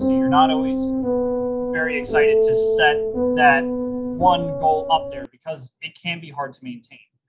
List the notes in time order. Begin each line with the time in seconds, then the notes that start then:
0.00 C4
1.02 B3
2.10 A3
3.14 B3
4.20 C#4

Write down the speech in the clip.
C. You're not always very excited to set that one goal up there because it can be hard to maintain.